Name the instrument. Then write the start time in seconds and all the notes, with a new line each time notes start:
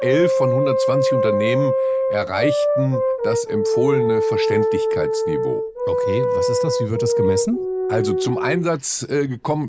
horn
0.00 C5
2.32 D5
2.91 C5
3.18 A#4
3.46 A4
5.75 B4
6.92 A#4
7.52 F#4